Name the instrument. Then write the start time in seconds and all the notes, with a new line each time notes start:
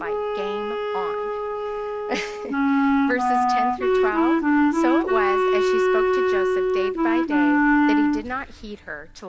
clarinet
0.00 G#4
2.50 C#4
3.14 B3
3.78 F#4
4.12 E4
4.41 D4
4.72 E4
5.04 F#4
6.94 E4
7.27 D4